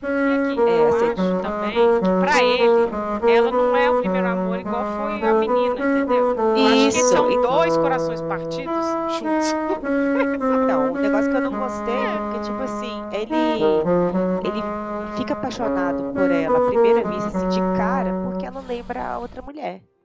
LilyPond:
\new Staff \with { instrumentName = "bassoon" } { \time 4/4 \tempo 4 = 104 cis'4 ais4 fis8 gis8 ais8 fis8 | b8 ais8 gis8 ais8 b4 fis4 | gis4 a8 b8 cis'8 b8 a4 | b4 e2 e'4 |
dis'4 cis'4 c'4 cis'4 | gis2. dis'8 dis8 | f8 fis8 gis2 cis4 | cis'8 b8 ais8 gis8 fis2 | }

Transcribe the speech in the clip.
E aqui, é, eu acho também que para ele, ela não é o primeiro amor igual foi a menina, entendeu? Eu Isso. acho que são dois corações partidos juntos. então, o negócio que eu não gostei é. porque, tipo assim, ele. Ele fica apaixonado por ela à primeira vista, assim, de cara, porque ela lembra a outra mulher.